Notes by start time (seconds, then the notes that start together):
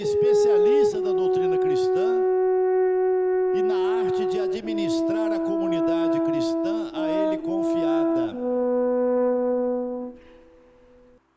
0.00 G#4
0.91 F#4
4.63 E4
6.92 D#4
7.38 E4
8.31 B3